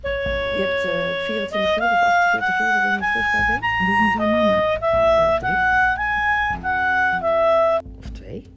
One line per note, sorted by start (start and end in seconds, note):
0.03 1.51 C#5
1.51 1.79 D#5
1.79 2.39 F5
2.39 2.99 F#5
3.00 3.60 G#5
3.61 4.18 A#5
4.18 4.78 D#5
4.81 5.41 E5
5.41 5.96 F#5
5.96 6.56 G#5
6.62 7.21 F#5
7.21 7.80 E5